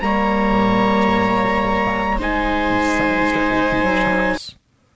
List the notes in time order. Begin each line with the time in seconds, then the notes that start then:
0.00 G3 A#3 C#5 A#5
2.18 G#3 D#4 C5 G#5
3.82 F#3